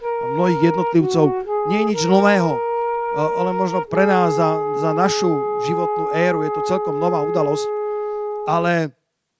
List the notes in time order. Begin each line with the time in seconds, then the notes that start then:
0.00 A#4
0.95 F#4
1.43 G#4
1.92 A#4
3.86 G#4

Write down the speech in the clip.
a mnohých jednotlivcov, nie je nič nového, ale možno pre nás za, za našu životnú éru je to celkom nová udalosť, ale